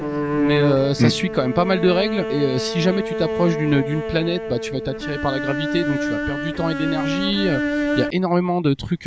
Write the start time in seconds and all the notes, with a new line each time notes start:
0.00 D3
0.77 A3
5.00 D4
6.56 C#4
7.34 D4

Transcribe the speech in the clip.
Mais euh, ça Mm. suit quand même pas mal de règles et euh, si jamais tu t'approches d'une d'une planète, bah tu vas t'attirer par la gravité, donc tu vas perdre du temps et de l'énergie. Euh, Il y a énormément de trucs.